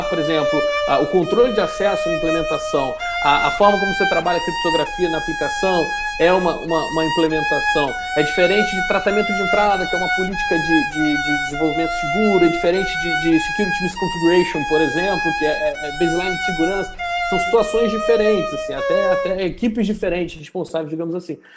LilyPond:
\new Staff \with { instrumentName = "violin" } { \time 4/4 \tempo 4 = 99 d''2 dis''2~ | dis''4 f''4 g''4 ais''4 | gis''2. ais''4 | gis''4 fis''2 f''4 |
fis''4 gis''4 fis''4 f''4~ | f''4 fis''4 gis''4 ais''4 | gis''2 fis''2 | f''4 dis''2 cis''4 | }